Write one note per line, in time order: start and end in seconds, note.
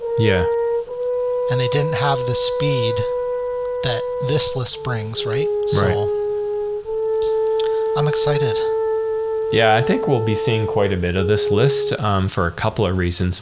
0.00 0.86 A#4
0.87 4.72 B4
4.72 5.13 A4
5.13 6.84 G#4
6.84 11.13 A4
11.13 11.99 G#4